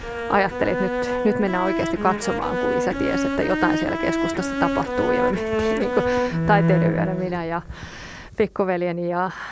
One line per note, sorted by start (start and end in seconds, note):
0.00 0.48 A#3
0.50 1.46 B3
1.46 1.94 E4
1.96 2.19 G#3
2.19 2.42 A#3
2.42 2.90 B3
2.92 3.40 C#4
3.40 3.87 D#4
3.87 4.35 E4
4.37 4.85 C#4
4.85 5.33 B3
5.34 5.81 A3
5.81 6.30 B3
6.31 7.28 E3